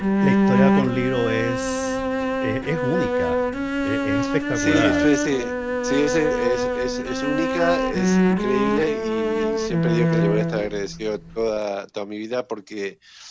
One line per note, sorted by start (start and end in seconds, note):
0.00 0.85 G3
0.85 2.61 C4
2.65 3.53 B3
3.53 4.40 C#4
4.40 5.29 D4
5.29 7.05 B3
7.05 7.93 C4
7.94 8.37 F#3
8.37 8.81 G#3
8.83 9.69 A3
9.69 10.58 E3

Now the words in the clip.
la historia con Lilo es, es, única. Es, espectacular. Sí, sí, sí. es, es, es, única, es increíble y siempre digo que le voy a estar agradecido toda, toda mi vida porque